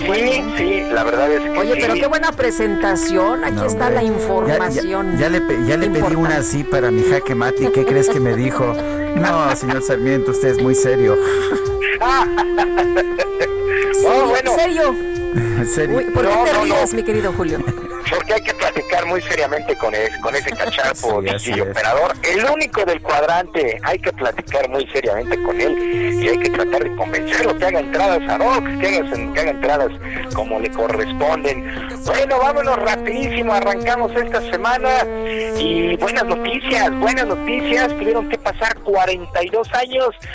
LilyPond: \new Staff \with { instrumentName = "viola" } { \time 4/4 \tempo 4 = 50 d'2 e'4 a4 | e'4. fis'8 g'4 d'4 | g'2 f'4 g'4 | f'2. dis'4~ |
dis'1~ | dis'4 f'4. dis'8 cis'4~ | cis'4 c'2 ais4~ | ais4 a4 ais8 c'8 d'4 | }